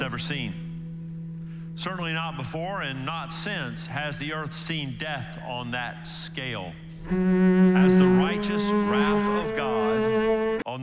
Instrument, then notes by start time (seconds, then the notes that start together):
cello
0.00 E3
7.10 F#3
8.26 G#3
9.42 A3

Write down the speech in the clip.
ever seen. Certainly not before and not since has the earth seen death on that scale. As the righteous wrath of God on